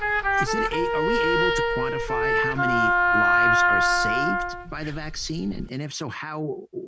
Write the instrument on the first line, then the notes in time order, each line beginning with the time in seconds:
oboe
0.00 G#4
0.23 G4
0.46 A4
0.71 A#4
2.08 A4
2.56 F4